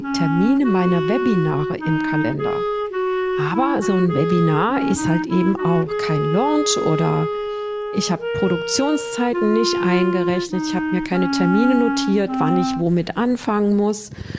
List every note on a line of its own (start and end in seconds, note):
0.00 0.58 C#4
0.61 1.77 F#4
1.77 2.35 D#4
2.36 2.90 G#4
2.90 3.48 F#4
3.51 3.79 E4
3.79 4.07 F#4
4.07 4.65 G#4
4.68 4.95 C#4
4.95 5.24 D#4
5.27 5.55 E4
5.55 5.84 F#4
5.85 8.18 G#4
8.18 9.31 A#4
9.31 10.48 F4
10.48 11.07 D#4
11.10 12.24 C#4
12.24 12.82 C4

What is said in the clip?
Termine meiner Webinare im Kalender. Aber so ein Webinar ist halt eben auch kein Launch oder ich habe Produktionszeiten nicht eingerechnet, ich habe mir keine Termine notiert, wann ich womit anfangen muss.